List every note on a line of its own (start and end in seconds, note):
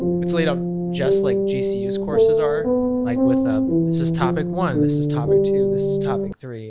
0.00 1.02 F3
1.02 2.08 G3
2.11 2.64 A3
2.64 3.15 B3
3.15 3.67 C4
3.67 4.20 E3
4.20 4.72 F3
4.72 5.24 D3
5.26 6.31 G3